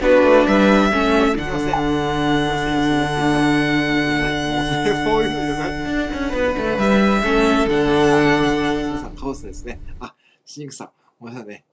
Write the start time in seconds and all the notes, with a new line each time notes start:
0.00 B3 D4 F#4 B4
0.23 A3
0.47 G3 B4 E5
0.90 A3 C#4 A4
1.35 D3 D4 F#5
5.86 D4
6.13 C#4
6.29 B3 B4
6.57 A3
6.77 G3 E5
7.22 A3 C#4 A4
7.66 D3 D4 F#5